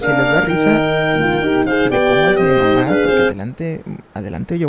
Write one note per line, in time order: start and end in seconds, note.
0.00 0.47 A#3
0.00 0.48 D4
0.00 1.66 A#4
0.00 0.48 F5
0.47 1.41 D#3
0.47 1.19 D#4
0.47 1.66 G5
1.19 1.42 F4
1.41 1.88 D#4
1.41 1.66 G4
1.66 1.90 G#4
1.66 1.90 C5
1.66 1.89 F5
1.90 2.38 B3
1.90 2.85 G4
1.90 2.37 D5
1.90 2.36 G5
2.36 2.60 C4
2.36 2.85 C5
2.36 2.83 D#5
2.60 2.83 D#4
2.86 3.10 D4
2.86 3.32 G#4
2.86 3.07 B4
2.86 3.32 F5
3.07 3.32 C4
3.07 3.31 C5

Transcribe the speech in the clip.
si les da risa y, y de cómo es mi mamá, porque adelante, adelante yo